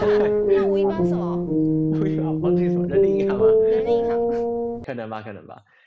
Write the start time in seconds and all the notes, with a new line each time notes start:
0.00 G#3
0.46 G3
0.98 F3
1.46 D#3
2.41 F3
2.92 G3
3.38 A3
3.85 A#3